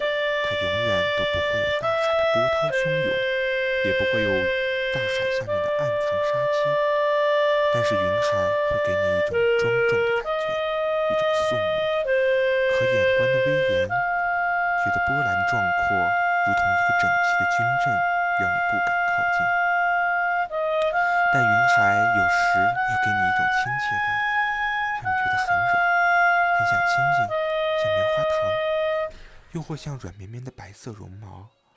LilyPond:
\new Staff \with { instrumentName = "clarinet" } { \time 4/4 \tempo 4 = 66 d''2 e''4 c''4~ | c''2 d''2~ | d''2~ d''16 ais'4 dis''8.~ | dis''4~ dis''16 c''2 f''8.~ |
f''1~ | f''2~ f''8 dis''8 f''4~ | f''4 fis''4 gis''4. fis''8 | f''2 dis''2 | }